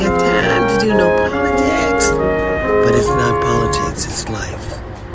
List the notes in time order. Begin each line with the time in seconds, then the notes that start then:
0.00 F3 C4 G#4 F5
0.41 A#3 C#4 A#4 G5
0.87 G#3 D#4 C5 G#5
1.29 C#4 G#4 F5
1.52 C4
1.75 A#3 A#4
1.96 G#3
2.17 F#3 D#5
2.60 G#3 C4 G#4
3.05 C#3 F4 C#5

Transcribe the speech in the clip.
got time to do no politics. But it's not politics, it's life.